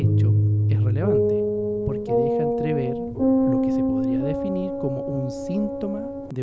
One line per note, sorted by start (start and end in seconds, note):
0.00 1.01 G#2
1.01 2.07 G#3
2.07 3.12 A#3
3.18 4.18 C4
4.18 6.29 C#4